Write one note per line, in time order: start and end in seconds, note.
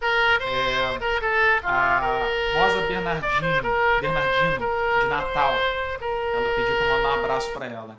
0.01 0.39 A#4
0.39 0.99 C5
1.00 1.20 A#4
1.21 1.61 A4
1.63 2.01 F4
2.01 3.21 A#4
3.22 3.41 D5
3.41 3.61 C5
3.63 4.02 A#4
4.02 4.59 C5
4.59 5.18 A#4
5.18 5.98 C5
6.00 7.58 A#4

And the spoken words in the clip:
É, a Rosa Bernardinho, Bernardino, de Natal, ela pediu para mandar um abraço para ela.